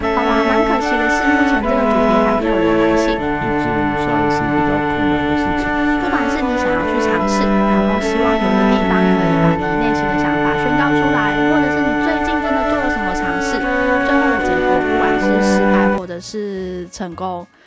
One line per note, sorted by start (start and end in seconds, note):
0.00 0.79 A3
0.00 0.79 C#4
0.00 1.61 A4
0.00 0.81 E5
0.79 1.59 D4
0.79 1.20 D4
0.79 1.62 F#5
1.23 1.62 C#4
1.59 2.39 G#3
1.59 2.41 B3
1.59 2.41 B4
1.59 2.42 E5
2.39 3.18 A3
2.39 3.18 E4
2.39 6.41 A4
2.39 3.20 C#5
3.18 5.58 D3
3.18 7.98 D4
3.18 7.17 F#5
5.60 6.00 D4
6.01 6.39 C#4
6.39 6.79 B3
6.39 8.01 B4
6.81 7.20 A3
7.17 8.00 G3
7.17 9.57 E5
7.99 8.40 A3
7.99 8.39 C#4
7.99 13.61 A4
8.39 8.80 G3
8.39 8.79 B3
8.80 9.19 F#3
8.80 9.57 C#4
9.19 9.59 E3
9.57 11.99 D3
9.57 13.57 D4
9.57 12.40 F#5
11.99 13.19 D4
12.41 12.79 E5
12.79 15.98 F#5
13.21 13.61 C#4
13.58 14.01 B3
13.58 14.38 C#4
13.58 14.39 C#5
14.01 14.41 A#3
14.38 14.81 B3
14.38 15.98 D4
14.38 15.19 F#4
14.82 15.19 A3
15.19 15.98 G3
15.19 15.98 B4